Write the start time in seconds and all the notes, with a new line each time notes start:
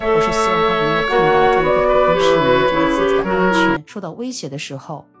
0.00 A3 A4 C#5 E5
1.07 A#3 F#4 F#5
1.61 B3 D5
1.88 B4
2.12 E3 G4 C#5
2.42 F#4
2.70 C#3 E4
2.97 G4
3.23 F#3 F#4 A#4
3.51 E4